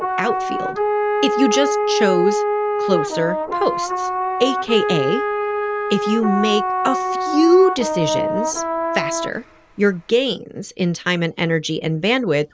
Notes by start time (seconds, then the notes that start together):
0.00 F#4
0.75 G#4
3.09 D#4
3.50 F4
3.89 F#4
4.68 G#4
6.22 F#4
7.80 D#4
8.54 E4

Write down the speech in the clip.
outfield if you just chose closer posts. AKA, if you make a few decisions faster, your gains in time and energy and bandwidth